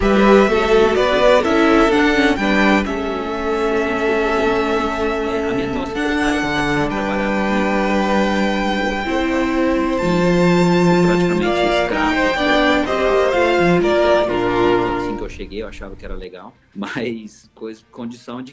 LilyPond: <<
  \new Staff \with { instrumentName = "violin" } { \time 4/4 \tempo 4 = 126 e''2 d''4 e''4 | fis''4 g''4 e''2~ | e''1~ | e''8 fis''2 g''4.~ |
g''1~ | g''4 a''2. | f''4 g''2 dis''4 | f''4 d''4 ais'2 | }
  \new Staff \with { instrumentName = "violin" } { \time 4/4 b'4 a'4 b'4 a'4~ | a'4 b'4 a'2~ | a'1~ | a'2~ a'8 b'4.~ |
b'2. c''4~ | c''1 | d''4 ais'8 c''8 d''4 c''4~ | c''4 ais'4 f'2 | }
  \new Staff \with { instrumentName = "viola" } { \time 4/4 g'4 fis'2 e'4 | d'8 cis'8 d'4 cis'2~ | cis'1~ | cis'8 d'2.~ d'8~ |
d'2. e'4~ | e'4 f'2.~ | f'4 dis'4 d'4 g'4 | f'2 d'2 | }
  \new Staff \with { instrumentName = "cello" } { \time 4/4 g4 a4 b4 cis'4 | d'4 g4 a2~ | a1~ | a8 d'4 d4 g4.~ |
g2. c'4~ | c'4 f2. | ais4 dis'4 b4 c'8 ais8 | a8 f8 ais4 ais,2 | }
>>